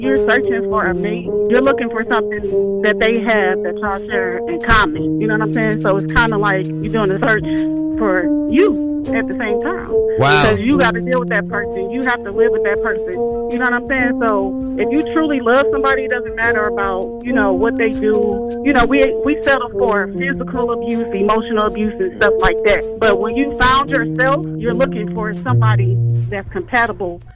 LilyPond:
\new Staff \with { instrumentName = "tuba" } { \time 4/4 \tempo 4 = 73 gis8 g8 f8 gis8 ais8 gis8 g4 | gis4 ais4 dis2~ | dis4 dis'4 d'4 c'8 ais8 | a8 g8 f4 ais4 a4 |
ais4 c'4 ais4 a4 | ais4 c'4 ais4 a4 | g8 f8 ais2 a4 | ais4 dis4 f4 ais,4 | }